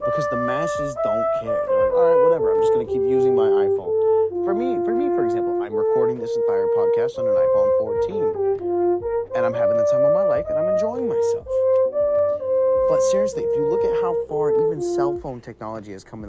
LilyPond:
\new Staff \with { instrumentName = "horn" } { \time 4/4 \tempo 4 = 126 d''2 e''4 d''8 c''8 | b'4 a'4 g'2 | a'4 f'2. | a'4 ais'2 c''4~ |
c''8 ais'8 a'8 g'8 f'4 ais'8 c''8 | d''2 dis''4 ais'4 | c''4 d''4 c''2 | ais'2 a'4 f'4 | }